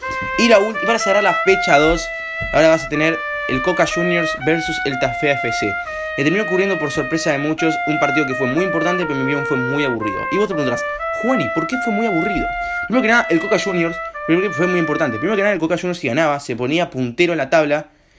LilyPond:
\new Staff \with { instrumentName = "trumpet" } { \time 4/4 \tempo 4 = 123 c''4. d''8 e''4 f''4 | e''2 d''2 | dis''4 fis''4 f''2 | dis''2.~ dis''8 f''8~ |
f''4 dis''8 d''4 ais'4.~ | ais'8 c''4 d''4 e''4. | f''2~ f''8 e''4.~ | e''4 d''2. | }